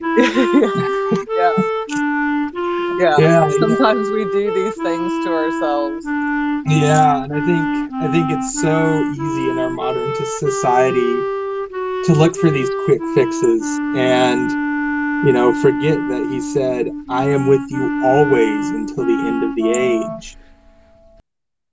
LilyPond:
\new Staff \with { instrumentName = "clarinet" } { \time 4/4 \tempo 4 = 95 e'8 f'8 g'4 a'4 d'4 | f'4 g'2 a'8 e'8~ | e'4. d'4 c'4 d'8~ | d'8 c'4 d'4 e'4 a'8~ |
a'8 g'2 fis'4 g'8~ | g'8 e'4 d'2~ d'8~ | d'2. cis'4 | d'2 cis'4 a4 | }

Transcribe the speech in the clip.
yeah. yeah. Yeah. Yeah. Sometimes we do these things to ourselves. Yeah, and I think I think it's so easy in our modern society to look for these quick fixes and you know, forget that he said, I am with you always until the end of the age.